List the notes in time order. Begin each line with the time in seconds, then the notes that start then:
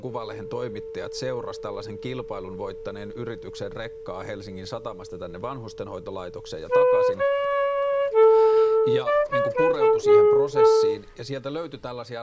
0.00 A4
6.68 B4
7.16 C#5
8.10 A4
9.03 D5
9.29 C#5
9.53 B4
9.77 A4
10.02 G#4
10.52 A4